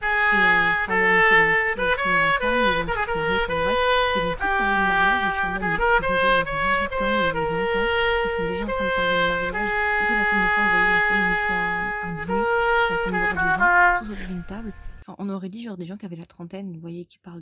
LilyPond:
\new Staff \with { instrumentName = "oboe" } { \time 4/4 \tempo 4 = 137 gis'2 a'2 | b'8 cis''4 b'4 ais'16 gis'16 ais'4 | b'2 g'2~ | g'8. gis'8 ais'8 c''4 cis''4 c''16~ |
c''8. ais'2. c''16~ | c''4.~ c''16 gis'2~ gis'16~ | gis'1 | ais'2 gis'8 fis'8 f'4 | }